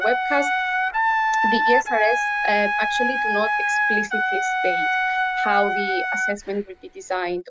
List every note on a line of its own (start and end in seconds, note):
0.00 0.91 F#5
0.93 1.83 A5
1.85 4.10 G#5
4.10 6.37 F#5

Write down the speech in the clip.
webcast, the ESRS uh, actually do not explicitly state how the assessment will be designed